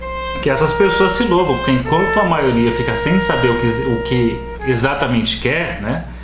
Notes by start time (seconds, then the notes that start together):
0.00 C5
0.47 A#4
1.37 C5
1.84 A4
2.31 A#4
4.59 G#4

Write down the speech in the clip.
que essas pessoas se louvam, porque enquanto a maioria fica sem saber o que, o que exatamente quer, né?